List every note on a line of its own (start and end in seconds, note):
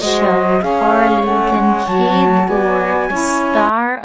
0.00 0.30 G#3
0.00 0.59 F#4
0.00 0.62 C5
0.00 0.62 D#5
0.30 0.61 F#3
0.59 1.23 C#4
0.59 1.21 G#4
0.59 2.48 C#5
0.59 1.24 F5
1.23 1.54 A3
1.23 1.85 C#4
1.23 1.86 F#5
1.56 1.87 G#3
1.86 2.48 F#3
1.86 3.10 F#4
1.86 2.48 A5
2.48 3.10 B3
2.48 3.08 D5
2.48 3.69 G#5
3.08 3.69 C#4
3.08 3.69 E4
3.08 3.69 C#5